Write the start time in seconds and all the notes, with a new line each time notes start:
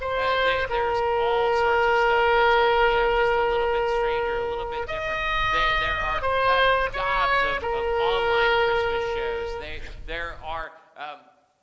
0.00 C5
0.69 A#4
4.87 D#5
6.21 C5
6.93 C#5
7.61 A#4